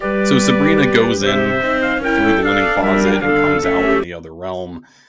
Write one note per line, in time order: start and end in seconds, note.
0.00 1.21 G3
0.00 1.61 G4
0.00 1.21 B4
0.00 1.18 D5
1.21 1.61 C3
1.21 2.01 C5
1.21 1.81 E5
1.61 1.98 C4
1.61 2.02 D#4
1.81 2.01 F5
1.98 2.38 C#4
1.98 2.21 A#4
1.98 2.44 G5
2.05 2.43 E4
2.22 2.81 A4
2.42 2.81 D4
2.42 3.62 D4
2.42 2.82 F5
2.81 3.21 G3
2.81 3.21 A#4
2.81 3.03 E5
3.05 3.12 F5
3.12 3.21 G5
3.21 3.62 D3
3.21 3.84 A4
3.21 3.61 F5
3.62 4.04 A3
3.62 4.03 C#4
3.62 4.03 E5
3.84 4.04 G4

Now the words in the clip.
So Sabrina goes in through the linen closet and comes out in the other realm,